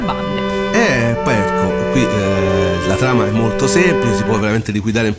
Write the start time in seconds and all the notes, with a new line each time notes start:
0.00 G3 G4 B4 D5
1.12 F#3 A4
1.68 B4
2.21 D3 G4 C5
2.80 F#4
3.34 G3 G4 B4